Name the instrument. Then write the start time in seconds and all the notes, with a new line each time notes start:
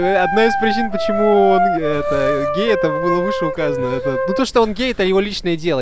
flute
0.00 G5
0.90 E5
1.34 F5
1.80 D5
2.66 C5
3.58 B4
4.01 C5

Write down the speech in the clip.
одна из причин, почему он э, это гей, это было выше указано. Это, ну то, что он гей, это его личное дело.